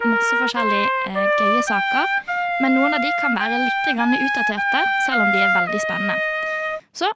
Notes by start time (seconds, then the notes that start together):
0.00 A#4
0.55 C5
1.14 D5
1.66 G5
2.27 F5
3.39 G5
3.97 G#5
4.56 G5
5.11 F5
5.66 D#5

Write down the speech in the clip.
masse forskjellige eh, gøye saker. Men noen av de kan være litt grann utdaterte, selv om de er veldig spennende. Så